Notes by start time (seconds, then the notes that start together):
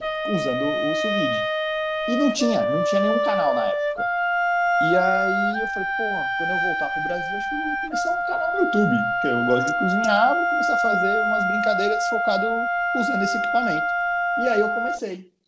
0.00 D#5
2.38 D5
3.96 F5
5.53 G5
7.90 F5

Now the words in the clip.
usando o sous vide. E não tinha, não tinha nenhum canal na época. E aí eu falei, pô, quando eu voltar pro Brasil, acho que eu vou começar um canal no YouTube, porque eu gosto de cozinhar, vou começar a fazer umas brincadeiras focado usando esse equipamento. E aí eu comecei.